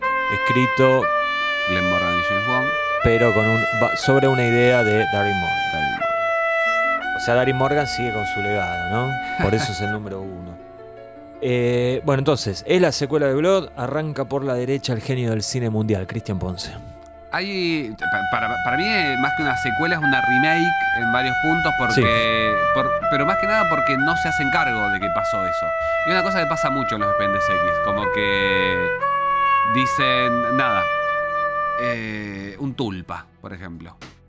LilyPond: \new Staff \with { instrumentName = "trumpet" } { \time 4/4 \tempo 4 = 60 c''4 d''2 e''4 | fis''4 g''4 e''4 fis''4~ | fis''2 e''2~ | e''1~ |
e''2 fis''2 | g''4 fis''4 d''4 e''4 | fis''4 e''2 d''4 | b'4 cis''4 d''2 | }